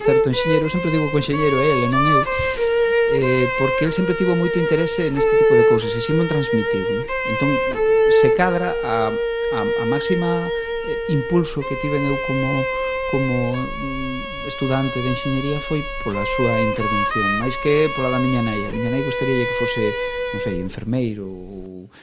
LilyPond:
\new Staff \with { instrumentName = "viola" } { \time 4/4 \tempo 4 = 93 a'8 b'8 c''4 cis''4 d''8 c''8 | ais'4 c''4 ais'2 | a'4 ais'2 c''4 | a'4 ais'2.~ |
ais'2 c''2~ | c''4 cis''2.~ | cis''4 c''4 cis''8 dis''8 cis''4~ | cis''4 b'2. | }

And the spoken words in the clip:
certo enxeñero, sempre digo que o enxeñero é ele, non eu, eh, porque el sempre tivo moito interese neste tipo de cousas e Simon transmitiu no? entón se cadra a, a, a máxima eh, impulso que tiven eu como como mm, estudante de enxeñería foi pola súa intervención, máis que pola da miña nai. A miña nai gustaría que fose, non sei, enfermeiro ou